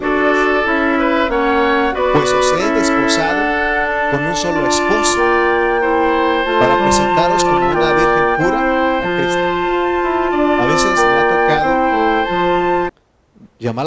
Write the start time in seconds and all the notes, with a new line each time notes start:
0.00 D4 F#4 A4 D5
0.64 C#4 E4 E5
0.99 B4
1.28 A#3 C#4 C#5 F#5
1.92 B3 F#4 B4 D5
2.58 C#4 E4 A4 E5
3.21 D4 F#5
3.86 A5
4.52 F4 D5
5.15 A#3 G5
5.81 E4 C5
6.44 A3 F4 A5
6.77 G3
7.10 F3
7.43 D5
7.60 E5
7.72 A#3 D5 G5
8.38 C4 E4 C5
9.02 F3 F4 A5
9.67 F4
10.03 E4
10.31 D4 D5
10.66 C4
10.95 A#3 G5
11.61 C4 E4 C5
11.91 A3
12.24 F3 F4 A5